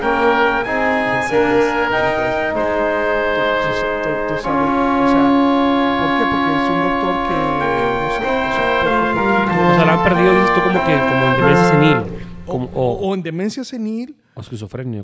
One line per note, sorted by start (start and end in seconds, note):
0.00 0.65 A#3
0.00 0.63 C#4
0.00 0.64 A#4
0.00 0.63 G5
0.63 1.29 C4
0.63 1.27 D#4
0.63 1.29 G#4
0.63 1.90 G#5
1.27 1.90 A#3
1.27 1.92 D4
1.27 2.55 A#4
1.90 4.43 D#4
1.90 2.54 D#4
1.90 2.54 G5
2.54 4.43 G#3
2.54 4.43 C5
2.54 7.59 G#5
4.43 7.27 C#4
4.43 8.22 F4
4.43 8.22 C#5
7.27 7.58 C4
7.58 8.22 A#3
7.58 8.85 G5
8.22 8.55 C4
8.22 8.87 E4
8.22 9.15 C5
8.55 8.85 A#3
8.85 9.16 A3
8.85 10.73 F4
8.85 9.48 F5
9.15 9.48 G3
9.15 9.46 A#4
9.49 10.12 F3
9.49 9.80 C5
9.49 10.12 A5
9.82 10.13 A4
10.12 10.75 A#3
10.12 10.74 D5
10.12 11.40 G5
10.73 11.38 C4
10.73 11.36 E4
10.73 12.00 C5
11.38 12.01 F3
11.38 12.03 A4
11.38 12.04 F5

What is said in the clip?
decirles, ya no puedes venir. Tú, tú Sí. sa- tú- tú sabes, o sea, ¿por qué? Porque es un doctor que, no sé, o sea, poco a poquito... O sea, la han perdido, dices tú, como que como en demencia senil. o, Como, o- o, o en demencia senil, o esquizofrenia.